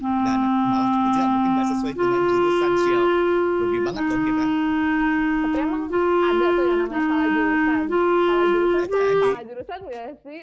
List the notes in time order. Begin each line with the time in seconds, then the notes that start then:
0.00 C4
1.95 F4
3.93 D#4
5.89 F4
6.89 D#4
7.88 F4
8.88 G4